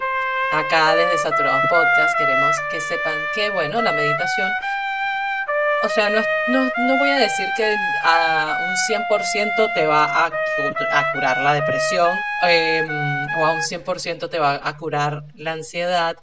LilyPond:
\new Staff \with { instrumentName = "trumpet" } { \time 4/4 \tempo 4 = 140 c''2 d''4 e''4 | f''4 e''4 d''2~ | d''8. e''4 fis''4 g''4~ g''16~ | g''8. d''4 dis''2 f''16~ |
f''8. g''4 gis''4 g''4 fis''16~ | fis''8. f''2.~ f''16 | dis''4 e''4 fis''4 dis''4 | gis''2 fis''4 gis''4 | }